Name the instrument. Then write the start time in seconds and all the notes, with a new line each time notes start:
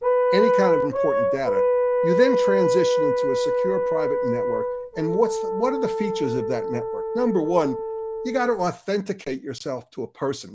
horn
0.01 B4
0.92 C#5
1.44 B4
4.93 A4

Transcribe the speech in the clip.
any kind of important data, you then transition into a secure private network. And what's the, what are the features of that network? Number one, you got to authenticate yourself to a person.